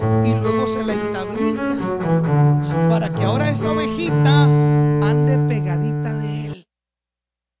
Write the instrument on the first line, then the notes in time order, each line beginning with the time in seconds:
double bass
0.00 A2
0.43 A3
0.89 G#3
1.35 A3
1.55 C#4
1.79 F#3
2.03 E3
2.26 D3
2.71 E3
3.16 A2
3.62 A3
4.08 D3